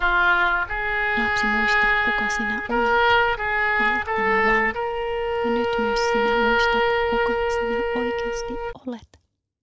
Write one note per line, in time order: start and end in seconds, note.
0.00 0.65 F4
0.68 2.70 G#4
2.70 3.37 A#4
3.37 4.05 G#4
4.06 4.73 A4
4.74 8.73 A#4